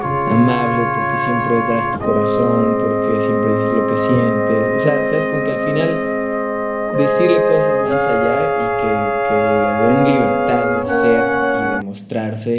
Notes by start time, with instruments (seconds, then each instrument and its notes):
0.00 tuba C#3, trombone F4, horn G#4, trumpet C#5
1.99 tuba G#3, trombone C4, trumpet D#5
6.91 trombone G#4, horn C5
7.87 tuba C#4, horn C#5, trumpet F5
9.89 tuba B3
10.85 tuba A#3, trombone C#4, trumpet F#5